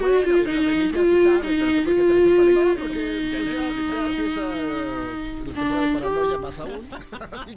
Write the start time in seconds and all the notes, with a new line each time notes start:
0.00 F#4
0.24 F4
0.45 D#4
0.95 F4
1.43 D#4
1.85 F4
2.76 D#4
5.55 D4
6.02 G4